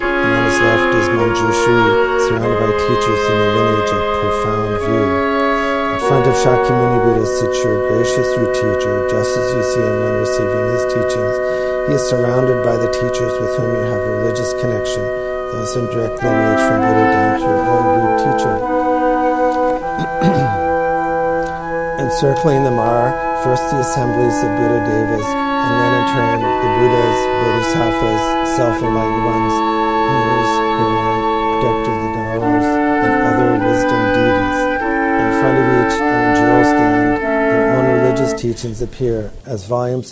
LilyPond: <<
  \new Staff \with { instrumentName = "flute" } { \time 4/4 \tempo 4 = 50 cis''2 dis''2 | e''4 fis''4 dis''2~ | dis''1~ | dis''4. e''8 fis''8 g''4 fis''8~ |
fis''8 g''4. gis''2~ | gis''4 a''2 gis''4 | a''2. fis''4 | g''2 fis''4 e''4 | }
  \new Staff \with { instrumentName = "oboe" } { \time 4/4 gis'4 ais'4 c''2 | cis''2 b'2~ | b'1~ | b'4. g'8 a'8 b'4.~ |
b'1~ | b'4 cis''4 b'2 | cis''2. a'4 | b'4 a'2. | }
  \new Staff \with { instrumentName = "clarinet" } { \time 4/4 f'4. fis'8 gis'2~ | gis'4 fis'2.~ | fis'1~ | fis'4. e'2 dis'8~ |
dis'8 e'2.~ e'8~ | e'2 fis'4 e'4~ | e'2. d'4~ | d'4 e'4 d'4 cis'4 | }
  \new Staff \with { instrumentName = "bassoon" } { \time 4/4 cis'8 c'8 ais4 gis2 | cis'4 ais4 b2~ | b1~ | b4. c'4 b8 a8 b8~ |
b8 e2~ e8 e'4 | d'4 cis'4 dis'4 e'4 | a2. d'8 c'8 | b4 cis'4 d'4 a4 | }
>>